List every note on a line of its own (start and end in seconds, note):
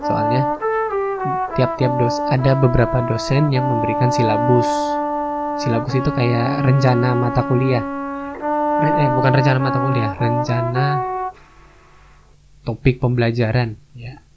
0.00 0.59 D4
0.60 0.90 A4
0.90 1.19 G4
1.19 1.48 F#4
1.49 1.78 E4
1.78 2.37 D4
2.37 3.52 E4
3.52 5.87 D4
5.89 8.39 C#4
8.39 9.56 D4
9.56 10.15 C#4
10.18 10.47 D4
10.47 10.74 E4
10.74 11.33 F#4